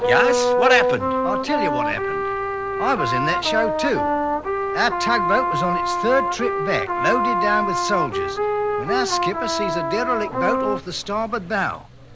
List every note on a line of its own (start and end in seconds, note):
0.00 0.98 B3
0.98 1.46 C4
1.46 1.95 D4
1.96 2.95 G4
2.97 3.43 F4
3.43 3.92 D#4
3.93 4.43 D4
4.44 4.90 G4
4.90 6.37 F4
6.38 6.87 G4
6.87 8.10 F4
8.11 8.36 G4
8.36 8.85 G#4
8.85 9.09 G4
9.09 9.33 F4
9.33 10.31 E4
10.32 10.82 C4